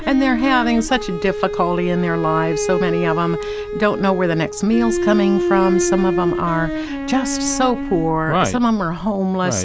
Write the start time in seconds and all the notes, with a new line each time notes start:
0.00 D#4
0.88 G#4
4.71 F4
6.45 D#4
6.87 C#4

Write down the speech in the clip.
And they're having such a difficulty in their lives. So many of them don't know where the next meal's coming from. Some of them are just so poor. Right. Some of them are homeless.